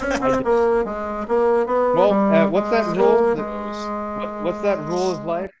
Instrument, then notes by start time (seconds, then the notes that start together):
bassoon
0.00 C#4
0.20 C4
0.44 A#3
0.84 G#3
1.28 A#3
1.66 B3
2.08 G3
2.54 G#3
2.97 A#3
3.36 G#3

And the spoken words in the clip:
I did. Well, uh, what's that Sounds rule? That, what, what's that rule of life?